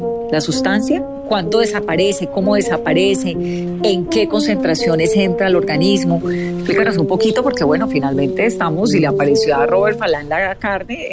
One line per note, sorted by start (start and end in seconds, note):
0.00 0.48 A#3
0.51 0.96 C4
0.96 1.44 C#4
1.44 1.91 G#3
1.93 2.40 C#4
2.42 2.63 C4
2.63 2.85 A#3
2.85 3.32 C4
3.34 3.80 F3
3.80 4.03 F4
4.08 4.29 E4
4.29 4.53 D4
4.53 4.76 C4
4.78 5.01 A#3
5.01 5.23 A3
5.23 5.47 A#3
5.50 5.73 G3
5.73 6.20 C4
6.21 6.69 F3
6.71 7.15 G3
7.15 7.39 A3
7.40 7.63 B3
7.63 8.10 C4
8.13 8.82 F#3
8.82 9.06 D3
9.07 9.28 G3
9.28 9.52 A3
9.54 10.02 A#3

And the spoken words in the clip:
la sustancia? ¿Cuándo desaparece? ¿Cómo desaparece? En qué concentraciones entra el organismo. Explícanos un poquito porque, bueno, finalmente estamos, y le apareció a Robert Falán la carne,